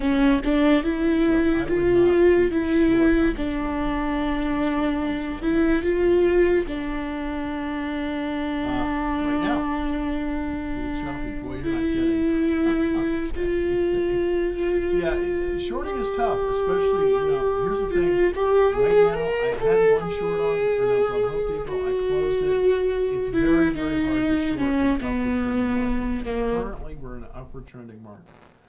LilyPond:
\new Staff \with { instrumentName = "viola" } { \time 4/4 \tempo 4 = 72 cis'8 d'8 e'4 f'4 e'4 | d'2~ d'8 e'8 f'4 | d'1~ | d'2 e'2 |
f'2. g'4~ | g'4. f'8 g'8 gis'8 ais'8 a'8 | gis'2 fis'2 | e'8 dis'4 cis'8 b4. ais8 | }